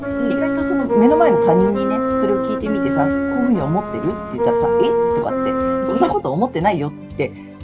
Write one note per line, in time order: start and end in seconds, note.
0.00 0.88 C#4
0.88 1.72 A#3
1.72 2.61 C4
2.64 3.52 C#4
3.53 4.36 G#3
4.36 5.25 A#3
5.27 6.14 C4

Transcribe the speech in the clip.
うん、意外とその目の前の他人にねそれを聞いてみてさこういうふうに思ってるって言ったらさえ？とかってそんなこと思ってないよって